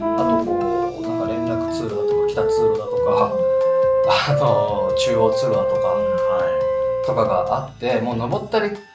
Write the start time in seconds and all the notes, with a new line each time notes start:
0.00 E4
0.45 F4
0.94 E4
1.90 G#4
2.33 A4
2.84 B4
3.28 C5
4.26 D5
4.70 C5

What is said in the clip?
あとこうなんか連絡通路だとか北通路だとか、あの中央通路だとか、うん。はい。とかがあってもう登ったり